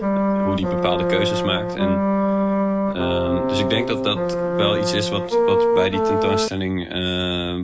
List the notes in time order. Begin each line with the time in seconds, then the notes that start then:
0.00 G3
0.61 F3
1.77 G3
2.96 C3
4.14 F3
5.30 A#3
5.91 A3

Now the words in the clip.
hoe die bepaalde keuzes maakt. En um, dus ik denk dat dat wel iets is wat, wat bij die tentoonstelling uh,